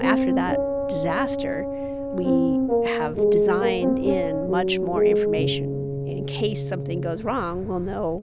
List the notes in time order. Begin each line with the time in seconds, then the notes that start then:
0.00 C4
0.48 C#4
2.24 C4
2.68 A#3
3.16 G#3
3.61 A#3
3.81 C4
4.05 C#4
4.47 F#3
4.94 G#3
5.36 C#3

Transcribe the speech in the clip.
after that disaster, we have designed in much more information. In case something goes wrong, we'll know